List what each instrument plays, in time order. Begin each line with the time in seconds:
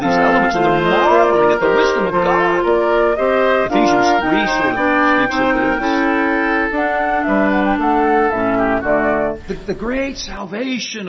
0.00 bassoon F3, clarinet C4, oboe A4, flute F5
0.51 bassoon A3, clarinet F4, oboe C5
0.83 flute D#5
1.05 bassoon A#3, flute D5
1.34 oboe A#4
1.59 bassoon D#3, clarinet G4, flute C5
2.10 bassoon F3, clarinet F4, oboe A4
2.62 bassoon A#3, oboe A#4, flute D5
3.16 bassoon C4, clarinet G4, oboe C5, flute D#5
3.69 bassoon D4, clarinet F4, oboe A#4, flute F5
4.20 clarinet D#4, bassoon D#4, flute G5
4.46 oboe C5
4.75 bassoon B3, clarinet D4, oboe D5
5.27 bassoon C4, clarinet D#4, oboe C5
5.54 oboe A#4
5.78 bassoon C#4, clarinet E4, oboe A4
6.71 bassoon D4, clarinet D4, flute F#5
7.23 bassoon G3, oboe B4, flute E5
7.50 flute F#5
7.63 flute G5
7.77 bassoon A3, oboe A4, flute F#5
8.30 bassoon A2, clarinet C#4, flute E5
8.58 oboe G4
8.80 bassoon D3, clarinet A3, oboe F#4, flute D5